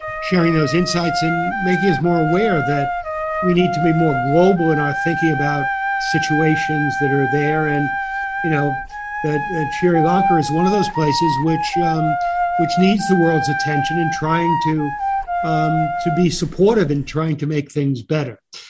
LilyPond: \new Staff \with { instrumentName = "flute" } { \time 4/4 \tempo 4 = 118 dis''2 f''4 g''4 | f''2 dis''4 f''4~ | f''4 g''2.~ | g''1~ |
g''4. gis''2 g''8~ | g''8 gis''4 ais''4 gis''8 g''8 f''8~ | f''4. g''2~ g''8 | ais''4 gis''8 g''8 f''2 | }